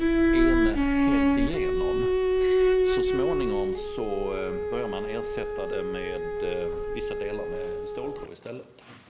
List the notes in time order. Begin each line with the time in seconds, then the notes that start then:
0.00 E4
0.74 C#4
1.52 F#4
3.74 G#4